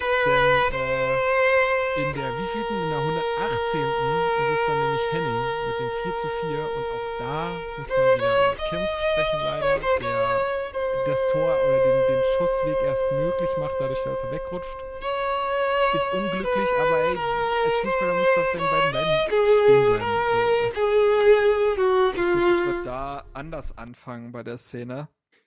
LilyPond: \new Staff \with { instrumentName = "violin" } { \time 4/4 \tempo 4 = 84 b'4 c''2 ais'4~ | ais'1~ | ais'2. c''8 cis''8 | dis''4. cis''16 c''16 cis''4 c''4~ |
c''1~ | c''4 cis''2 b'4 | ais'4 c''4 cis''8 dis''8 gis'4 | ais'4 gis'4. fis'8 f'4 | }